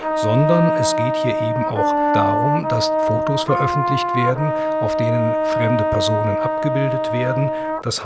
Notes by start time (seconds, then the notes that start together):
0.00 D#4
1.75 D4
2.62 D#4
3.47 F4
4.34 D#4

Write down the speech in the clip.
sondern es geht hier eben auch darum, dass Fotos veröffentlicht werden, auf denen fremde Personen abgebildet werden. Das